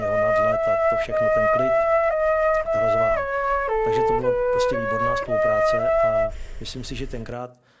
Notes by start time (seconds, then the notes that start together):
0.00 D#5
0.52 E5
1.09 D#5
1.58 E5
2.10 D#5
2.65 E5
3.16 C#5
3.68 A4
4.22 B4
4.72 C#5
5.27 D#5
5.78 E5